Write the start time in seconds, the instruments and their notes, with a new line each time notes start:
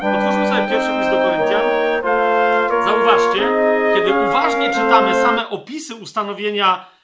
0.00 bassoon G3, trombone D4, clarinet B4, trumpet G5
0.67 bassoon C4, trombone D#4, clarinet C5
1.37 bassoon A#3, clarinet C#5
2.02 bassoon A3, trombone F4, clarinet C5, trumpet F5
2.69 bassoon A#3, clarinet A#4, trumpet C#5
3.35 bassoon C4, trombone D#4, clarinet G#4, trumpet D#5
4.04 trombone C#4, bassoon C#4, trumpet F5
4.41 clarinet A#4
4.71 bassoon A3, trombone C4, clarinet C5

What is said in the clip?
Otwórzmy sobie pierwszy list do Koryntian. Zauważcie, kiedy uważnie czytamy same opisy ustanowienia